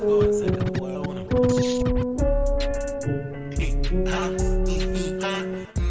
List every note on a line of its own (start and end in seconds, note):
0.00 0.43 G#3
0.43 1.30 F#3
1.30 2.17 B3
2.18 3.05 C#4
3.06 3.91 C#3
3.91 5.65 F#3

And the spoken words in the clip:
Go and say the boy I wanna. Hey, ha. Mm-hmm, ha.